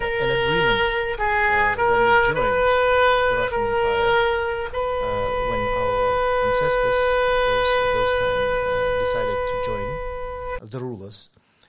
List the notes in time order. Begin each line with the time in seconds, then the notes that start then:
0.00 A#4
1.18 G#4
1.77 A#4
2.34 B4
3.51 A#4
4.73 B4